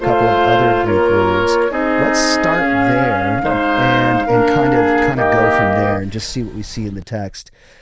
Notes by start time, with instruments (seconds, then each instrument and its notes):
0.00 bassoon A3, clarinet F4, oboe C5, flute F5
0.86 bassoon A#3, oboe A#4, flute C#5
1.70 bassoon C4, clarinet D#4, oboe G#4, flute D#5
2.56 bassoon C#4, clarinet C#4, flute F5
3.42 bassoon G#3, clarinet D#4, oboe C5
4.26 bassoon A#3, clarinet D4, oboe A#4
4.73 oboe G#4
5.14 bassoon D#3, clarinet A#3, oboe G4, flute D#5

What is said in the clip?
couple of other Greek words. Let's start there Okay. and and kind of kind of go from there and just see what we see in the text.